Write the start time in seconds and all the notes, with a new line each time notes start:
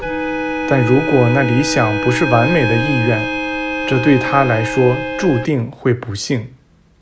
0.00 G#3 D#4 B4 G#5
2.22 C5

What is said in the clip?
但如果那理想不是完美的意愿，这对他来说注定会不幸。